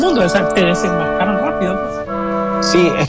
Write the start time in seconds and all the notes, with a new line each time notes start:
0.00 D3 A3 F#4 D5
2.05 E3 G3 E4 C#5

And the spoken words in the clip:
mundo, o sea, te desenmascaran rápido. Pues. Sí, es